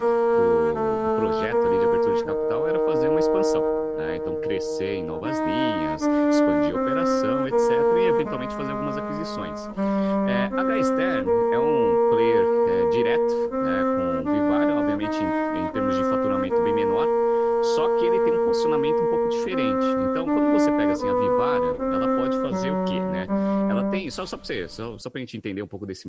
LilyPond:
\new Staff \with { instrumentName = "bassoon" } { \time 4/4 \tempo 4 = 80 ais4 a4 ais4 dis4~ | dis2. dis'4 | d'4 c'4 ais4 gis4~ | gis4 g4 c'4 ais4~ |
ais2 c'4 d'4 | dis'4 c'4 ais2~ | ais2 c'4 d'4 | b4 c'4 fis4 g4 | }